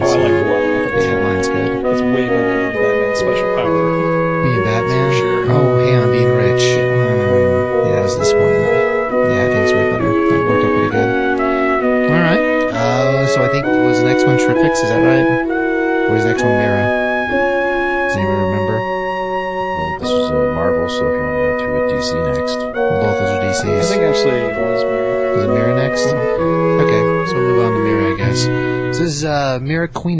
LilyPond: <<
  \new Staff \with { instrumentName = "trumpet" } { \time 4/4 \tempo 4 = 66 cis''2 dis''2 | cis''2 dis''2~ | dis''4 e''4 dis''4 cis''4 | fis''8 e''8 dis''4 e''4 fis''4 |
gis''4 fis''4 gis''2 | ais''2 dis''2~ | dis''4 fis''4 e''2 | dis''4 cis''2 b'4 | }
  \new Staff \with { instrumentName = "horn" } { \time 4/4 gis'4 fis'2 b'4~ | b'4 ais'4 b'2~ | b'2~ b'8 a'8 gis'4 | fis'4. b'8 cis''4 b'4~ |
b'4 ais'4 dis''4 cis''4~ | cis''2 b'2~ | b'4 cis''4 b'4 cis''4~ | cis''8 b'4. ais'4 fis'4 | }
  \new Staff \with { instrumentName = "viola" } { \time 4/4 f'8 dis'8 cis'4 b8 cis'8 gis'4~ | gis'4 fis'2.~ | fis'4 gis'4 fis'4 e'8 dis'8 | cis'4 b8 dis'8 gis'4 fis'4 |
e'4 fis'2 f'4 | fis'1~ | fis'2 gis'4 fis'4~ | fis'8 gis'16 a'16 gis'4 fis'8 e'8 dis'4 | }
  \new Staff \with { instrumentName = "tuba" } { \time 4/4 cis'8 b8 ais4 b8 ais8 gis8 fis8 | e4 fis4 b,2 | b8 ais8 gis8 ais8 b4 cis'8 b8 | ais4 b4 cis'4 dis'4 |
e'2 b4 cis'4 | fis2 b2~ | b4 ais4 gis4 ais4 | b4 e4 fis4 b,4 | }
>>